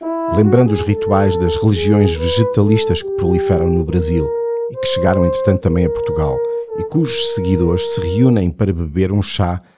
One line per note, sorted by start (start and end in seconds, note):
0.01 0.44 E4
0.44 0.65 F#4
0.65 0.87 G#4
0.87 1.72 A4
1.72 2.14 G#4
2.14 2.58 B4
2.59 3.00 A4
3.00 3.87 G4
3.87 4.73 A#4
4.73 5.60 C5
5.62 6.67 A#4
6.67 6.89 A4
6.90 8.42 A#4